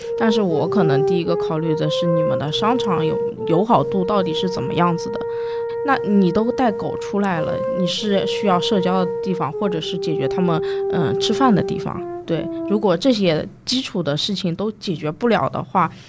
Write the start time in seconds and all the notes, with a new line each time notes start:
0.00 A#4
0.47 G#4
0.62 G4
1.22 G#4
1.53 A#4
1.81 C5
2.43 A#4
3.36 A4
3.69 A#4
7.34 C5
7.97 A#4
9.49 G#4
9.81 G4
11.93 F4
12.25 E4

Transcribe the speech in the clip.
但是我可能第一个考虑的是你们的商场有友好度到底是怎么样子的。那你都带狗出来了，你是需要社交的地方，或者是解决他们嗯吃饭的地方。对，如果这些基础的事情都解决不了的话，